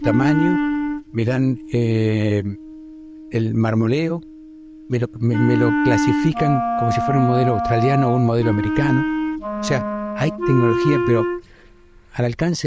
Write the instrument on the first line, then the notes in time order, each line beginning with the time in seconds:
clarinet
0.00 D4
0.99 D#4
5.30 D4
6.31 A#3
8.39 D#4
9.38 G#3
10.38 F4